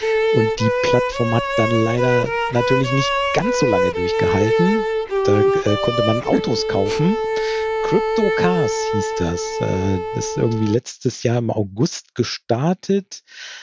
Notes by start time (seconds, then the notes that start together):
0.00 A4
0.57 B4
1.12 C#5
1.96 B4
2.24 A#4
2.54 B4
2.83 C#5
3.40 B4
3.93 A4
5.09 G4
5.65 D5
6.23 A4